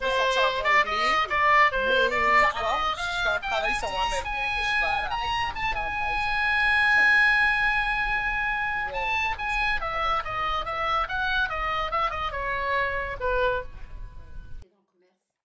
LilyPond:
\new Staff \with { instrumentName = "oboe" } { \time 4/4 \tempo 4 = 141 c''4. d''8 dis''4 d''4 | c''4 d''4 dis''4 f''4 | g''8 gis''8 ais''4 gis''2 | ais''4 a''8 gis''2~ gis''8~ |
gis''1~ | gis''4 a''4 gis''4 e''4 | dis''4 e''4 fis''4 dis''4 | e''8 dis''8 cis''2 b'4 | }